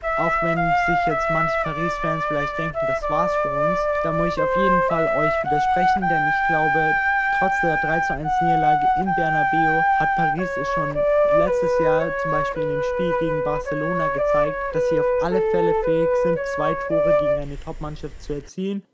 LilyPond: \new Staff \with { instrumentName = "flute" } { \time 4/4 \tempo 4 = 110 e''4 f''4 e''4 d''4~ | d''4 e''8 d''2~ d''8 | c''4 e''4 fis''4 g''4~ | g''2. fis''4~ |
fis''8 g''2~ g''8 cis''4 | d''4 b'4 cis''4 b'4~ | b'4 cis''4 d''8 cis''8 b'4 | a'4 b'4 cis''4 d''4 | }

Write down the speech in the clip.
auch wenn sich jetzt manche Paris-Fans vielleicht denken, das war's für uns, da muss ich auf jeden Fall euch widersprechen, denn ich glaube, trotz der 3 zu 1 Niederlage im Bernabeu hat Paris es schon letztes Jahr zum Beispiel in dem Spiel gegen Barcelona gezeigt, dass sie auf alle Fälle fähig sind, zwei Tore gegen eine Top-Mannschaft zu erzielen